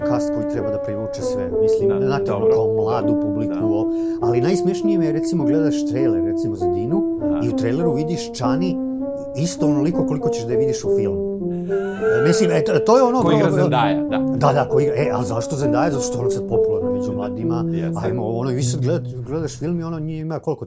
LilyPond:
\new Staff \with { instrumentName = "tuba" } { \time 4/4 \tempo 4 = 100 d'4 cis'4 b8 a8 g4 | a4 d'4 e'4 f'4 | e'4 d'4 e'4 f'8 e'8 | d'8 c'8 ais4 c'4 cis'4 |
d'8 c'8 ais8 a8 g4 f8 g8 | a2 d4 d'8 c'8 | b8 a8 b8 cis'8 d'8 b8 g8 a8 | b4 e4 fis4 b,4 | }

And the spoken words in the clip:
kast koji treba da privuče sve. Mislim, Da, da, znate, ono dobro, kao mladu dobro, publiku. da. O, ali najsmešnije mi je, recimo, gledaš trailer, recimo za Dinu, aha. i u traileru vidiš Čani isto onoliko koliko ćeš da je vidiš u filmu. E, mislim, e, to, je ono... Ko igra Zendaya, da. Da, da, ko igra. E, ali zašto Zendaya? Zato što je ona sad popularna među Da, mladima. jeste. Ajmo, ono, vi sad gledat, gledaš film i ono nije ima koliko?